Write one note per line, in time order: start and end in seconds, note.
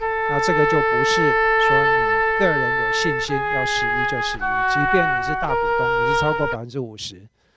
0.00 3.27 A4
3.28 4.37 G#4
4.40 5.48 F#4
5.48 6.56 A#4